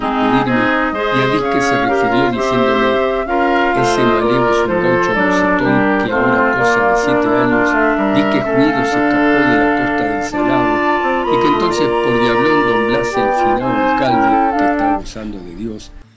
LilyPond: <<
  \new Staff \with { instrumentName = "flute" } { \time 4/4 \tempo 4 = 128 gis'4 dis''2 f''4~ | f''4 e''2 f''4~ | f''8 dis''8 d''4 c''4 d''4 | ais'4 c''4 d''2~ |
d''8 e''2 f''4.~ | f''2 a''2 | b''8. c'''16 ais''2. | g''4 gis''4 g''4 f''8 g''8 | }
  \new Staff \with { instrumentName = "oboe" } { \time 4/4 dis'4 gis'4 c''4 cis''4 | ais'4 c''2 ais'4 | c''4 ais'4 a'2 | g'4 f'2~ f'8 e'8 |
f'4 ais'4 a'2~ | a'2 d''2 | dis''4 d''2.~ | d''4 c''4 ais'8 a'4. | }
  \new Staff \with { instrumentName = "clarinet" } { \time 4/4 c'4 dis'4 gis'2 | g'8 f'8 g'2 f'4~ | f'2. d'4~ | d'4 c'4 ais4 d'4~ |
d'2 cis'4 d'4~ | d'2 f'2~ | f'1 | g'8 f'8 dis'4 e'4 d'4 | }
  \new Staff \with { instrumentName = "bassoon" } { \time 4/4 gis4 c'4 gis4 cis'4~ | cis'4 c'2 cis'4 | a4 ais4 f4 fis4 | g4 a4 ais2~ |
ais8 a8 g4 a4 d4~ | d2 d'4. c'8 | ais8 a8 ais2. | b4 c'4 cis'4 d'4 | }
>>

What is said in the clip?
despedirme y a disque se refirió diciéndome ese malevo es un gaucho mocetón que ahora cosa de siete años disque juido se escapó de la costa del Salao y que entonces por diablón don Blas el finao alcalde, que está gozando de Dios,